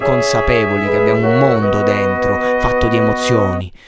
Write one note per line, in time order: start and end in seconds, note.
0.00 0.80 C#4
0.00 1.19 G#4
0.00 0.80 C#5
0.00 1.60 E5
0.82 1.23 G#3
0.82 1.19 B4
1.19 1.60 A#3
1.19 3.61 F#4
1.19 1.60 C#5
1.60 3.61 B3
1.60 3.61 B4
1.60 3.61 D#5